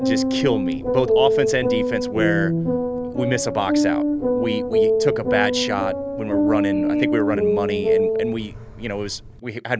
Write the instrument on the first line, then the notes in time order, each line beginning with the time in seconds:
tuba
0.00 C4
0.84 B3
1.05 A3
1.62 B3
2.15 E3
2.65 B3
3.14 C#4
3.66 D4
4.21 B3
4.70 A3
5.25 B3
5.77 C#4
6.29 D4
7.35 G#3
7.83 A3